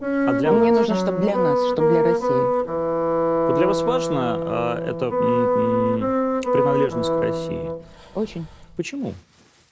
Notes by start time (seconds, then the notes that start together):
0.00 C#4
0.43 A#3
0.88 F#3
1.31 B3
1.77 A#3
2.19 B3
2.66 E3
5.08 B3
5.99 C4
6.43 B3
6.89 E3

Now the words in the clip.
А для мне нас? нужно, чтобы для нас, чтобы для России. Вот для вас важно а, это м- принадлежность к России? Очень. Почему?